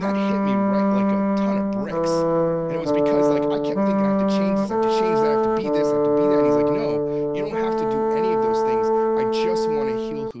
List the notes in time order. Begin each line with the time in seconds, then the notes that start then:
0.00 G3
1.89 E3
2.83 D3
3.74 G3
4.68 A3
5.62 D3
7.50 A3